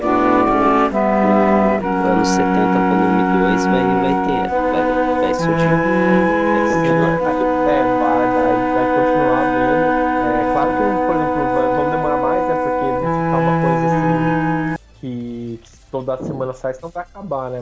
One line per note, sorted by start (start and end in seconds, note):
0.00 0.47 B3
0.00 0.46 D4
0.00 0.90 F#4
0.00 0.90 D5
0.46 0.90 A3
0.46 0.90 C#4
0.90 1.79 G3
0.90 1.80 B3
0.90 1.79 B4
0.90 1.81 E5
1.79 4.48 F#3
1.79 4.52 C#4
1.79 4.48 A#4
1.79 5.39 F#5
4.48 5.37 B3
4.48 5.37 D#4
4.48 14.76 B4
5.37 5.83 E3
5.37 7.16 E4
5.37 7.18 G#5
5.83 6.27 F#3
6.27 6.71 G#3
6.72 7.17 E3
7.19 13.01 B3
7.19 13.02 D#4
7.19 13.01 F#5
13.01 14.76 E3
13.01 13.87 E4
13.01 14.76 G#5
13.87 14.76 D#4